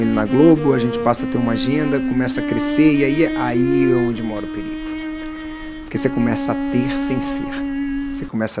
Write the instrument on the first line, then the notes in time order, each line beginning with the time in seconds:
viola
0.00 C#4
0.26 C4
0.56 A#3
1.15 C4
2.34 D4
2.93 D#4
3.53 F4
4.14 D#4
5.92 C#4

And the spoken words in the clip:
ele na Globo, a gente passa a ter uma agenda, começa a crescer e aí aí é onde mora o perigo. Porque você começa a ter sem ser. Você começa